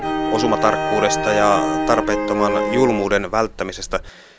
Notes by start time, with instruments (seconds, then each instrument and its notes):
0.00 cello D#3, clarinet D#4, flute G4, violin D#5
2.06 cello G#3, flute G#4, violin C5